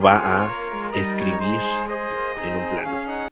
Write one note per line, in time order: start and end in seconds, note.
0.00 0.23 C#4
0.00 0.94 F4
0.00 0.46 G#4
0.00 0.91 C#5
0.25 0.49 C4
0.48 0.72 A#3
0.48 1.41 A#4
0.72 0.93 G#3
0.91 1.39 G3
0.91 1.88 D#4
0.91 1.14 D#5
1.19 1.40 C#5
1.39 2.10 G#3
1.39 1.88 G#4
1.39 1.87 C5
1.87 2.36 G#4
1.87 2.36 C5
1.87 2.82 D#5
2.12 2.36 A#3
2.36 2.83 C4
2.36 2.83 D#4
2.36 3.28 G#4
2.83 3.28 C#4
2.83 3.06 C#4
2.83 3.07 F5
3.06 3.28 D#4
3.06 3.28 F#5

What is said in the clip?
va a escribir en un plano,